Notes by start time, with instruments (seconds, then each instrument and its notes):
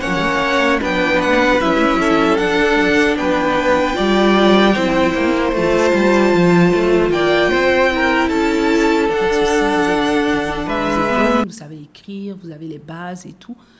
0.00 cello A#3, viola C#4, violin C#5 F#5
0.80 cello B3, viola D4, violin B4 G5
1.21 violin F#5
1.60 cello C#4, viola E4, violin E5
1.99 violin A4
2.37 viola D4, cello D4, violin F#5
3.15 cello B3, violin B4 G5
3.94 cello G3, viola F4, violin D5
4.74 cello C4, viola E4, violin C5
5.13 cello A#3
5.52 cello A3, viola F4, violin A5
5.93 cello G3
6.33 cello F3
6.73 cello A3
7.10 cello A#3, violin D5 G5
7.50 cello C4, violin C5
7.92 viola E4, violin A#4
8.28 cello C#4, violin A4 A5
9.08 cello D4, viola D4, violin F#5
10.66 cello G#3, violin B4 E5
11.09 viola B3